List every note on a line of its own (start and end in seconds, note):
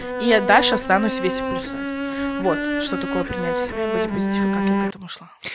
0.00 0.81 B3
0.81 1.63 C4
1.65 2.45 C#4
2.45 2.85 D4
2.85 3.27 C#4
3.27 3.68 B3
3.71 4.08 A3
4.08 4.91 G3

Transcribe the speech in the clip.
и я дальше останусь весь плюс сайз. Вот, что такое принять себя, бодипозитив, и как я к этому шла.